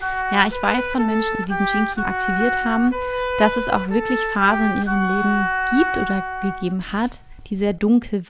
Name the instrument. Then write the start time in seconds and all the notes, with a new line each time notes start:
oboe
0.00 F#4
0.51 B4
0.97 A4
1.49 G4
1.95 F#4
2.91 B4
3.89 A4
4.39 G4
4.85 F#4